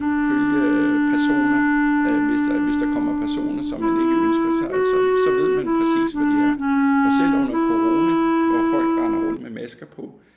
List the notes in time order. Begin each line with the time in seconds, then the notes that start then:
0.00 D4
3.78 E4
4.69 F#4
5.62 E4
6.11 D4
6.56 C#4
7.49 E4